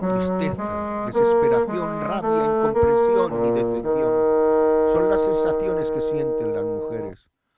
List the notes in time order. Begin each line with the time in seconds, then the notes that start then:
0.00 F#3
0.57 G#3
1.13 A#3
1.66 G#3
2.21 A3
2.73 A#3
3.29 A#2
3.82 D#3